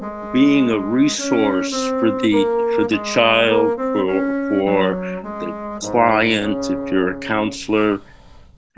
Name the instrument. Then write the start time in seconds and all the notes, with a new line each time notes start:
bassoon
0.00 G#3
1.17 C#4
1.70 C4
2.31 A#3
2.90 G#3
3.48 A#3
3.76 C4
4.05 C#4
4.65 F#3
5.22 G#3
5.81 G#2
6.39 C#3